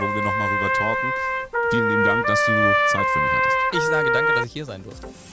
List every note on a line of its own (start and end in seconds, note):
0.00 1.48 C5
1.53 2.23 A#4
2.23 2.97 D5
2.97 3.71 C5
3.73 4.44 A#4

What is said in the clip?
wo wir nochmal rüber talken. Vielen lieben Dank, dass du Zeit für mich hattest. Ich sage danke, dass ich hier sein durfte.